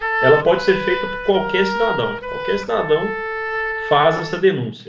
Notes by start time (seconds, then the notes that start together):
0.00 A4
0.45 B4
1.33 A#4
2.21 B4
2.68 A4